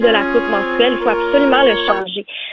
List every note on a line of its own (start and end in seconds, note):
0.00 0.50 C#4
0.00 2.02 F4
0.00 1.00 G#4
0.00 2.02 C#5
0.50 0.99 C4
0.99 2.00 A#3
0.99 1.51 A#4
1.51 2.02 C#5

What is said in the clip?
de la coupe menstruelle. Il faut absolument le changer.